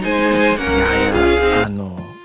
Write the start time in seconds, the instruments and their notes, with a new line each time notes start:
0.00 cello G#3, viola D#4, violin C5 G#5
0.57 cello A#3, viola C#4, violin A#4 F#5
0.85 cello C4, viola D#4
1.11 cello C#4, viola F4, violin G#4 F5
1.40 cello C4, viola D#4